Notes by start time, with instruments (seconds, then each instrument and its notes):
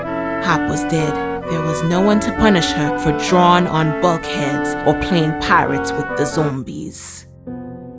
0.00 bassoon C#4, clarinet E4, oboe A4, flute E5
0.48 bassoon D4, clarinet D4, flute F#5
0.72 oboe B4
0.92 bassoon A#3, clarinet C#4, oboe C#5
1.40 bassoon B3, clarinet F#4, oboe B4, flute D5
1.88 bassoon C#4, clarinet E4, flute E5
2.11 oboe A4
2.34 clarinet D4, bassoon D4, flute F#5
2.58 bassoon C#4
2.82 bassoon B3, oboe B4
3.04 bassoon A3
3.25 bassoon G3, flute E5
3.73 bassoon A3, clarinet C#4, oboe A4
4.20 bassoon D3, clarinet D4, flute F#5
5.59 bassoon A#3, clarinet C#4, oboe F#4
6.06 bassoon B3, clarinet B3, flute D5
6.29 bassoon A3, clarinet C#4, flute C#5